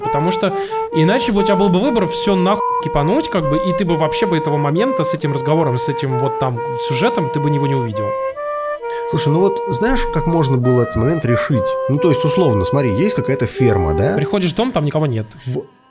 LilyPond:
\new Staff \with { instrumentName = "saxophone" } { \time 4/4 \tempo 4 = 133 a'4 g'8 a'8 ais'4 a'4 | ais'2.~ ais'8 c''8~ | c''8 ais'2 c''4 ais'8~ | ais'4. a'4 ais'4.~ |
ais'4. c''4 d''4 ais'8~ | ais'2.~ ais'8 dis''8~ | dis''4 d''8 c''4 b'4.~ | b'2 g'2 | }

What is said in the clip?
Потому что иначе бы у тебя был бы выбор все нахуй кипануть, как бы, и ты бы вообще бы этого момента с этим разговором, с этим вот там сюжетом, ты бы его не увидел. Слушай, ну вот знаешь, как можно было этот момент решить? Ну, то есть, условно, смотри, есть какая-то ферма, да? Приходишь в дом, там никого нет. В,